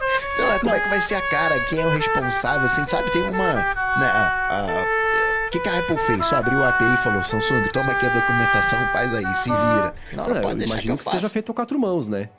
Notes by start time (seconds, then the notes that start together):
0.00 C5
0.20 C#5
0.65 G#4
1.09 C#5
1.76 B4
1.99 A4
2.21 G4
2.44 F#4
2.87 B4
3.32 A4
3.54 G4
3.74 F#4
4.66 A4
5.51 B4
5.95 A4
6.18 E4
6.41 F#4
7.29 A4
7.73 G4
9.22 F#4
9.47 D4